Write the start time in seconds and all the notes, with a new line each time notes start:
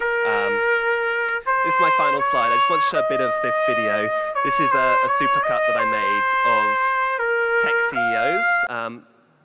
0.00 A#4
1.46 C5
2.18 C#5
2.93 D#5
4.34 C#5
4.71 C5
5.07 C#5
5.42 D#5
5.78 C5
7.19 A#4
7.95 F5